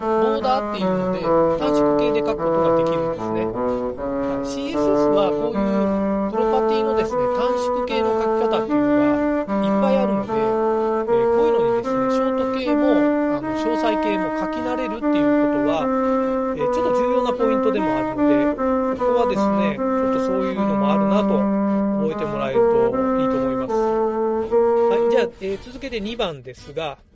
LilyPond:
\new Staff \with { instrumentName = "bassoon" } { \time 4/4 \tempo 4 = 76 a8 gis8 fis8 e8 d4 e4 | a,8 b,8 cis4 d4 g4 | a4 b4 a4 d'4 | g4 a4 ais4 c'4 |
d'4 dis'2 d'4 | c'4 b4 c'8 dis'8 d'8 c'8 | b8 g8 c'4 g2 | gis8 ais8 c'4 a4 ais4 | }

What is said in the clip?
ボーダーっていうので短縮形で書くことができるんですね。はい、CSS はこういう プロパティのですね、短縮形の書き方っていうのがいっぱいあるので、えー、こういうのにですね、ショート系も、あの、詳細系も書き慣れるっていうことは、えー、ちょっと重要なポイントでもあるので、ここはですね、ちょっとそういうのもあるなと覚えてもらえるといいと思います。はい、じゃあ、えー、続けて2番ですが、